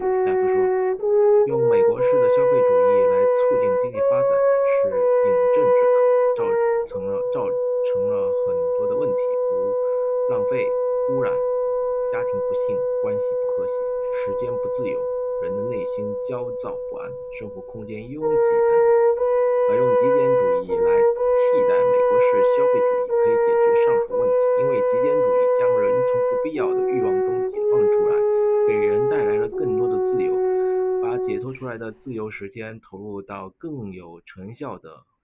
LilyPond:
\new Staff \with { instrumentName = "horn" } { \time 4/4 \tempo 4 = 61 fis'4 gis'8 ais'8 b'2 | cis''4 b'4. ais'8 b'4~ | b'1~ | b'1~ |
b'2~ b'8 ais'4 b'8~ | b'4 ais'8 b'2 ais'8~ | ais'8 b'2~ b'8 fis'4 | gis'2 fis'2 | }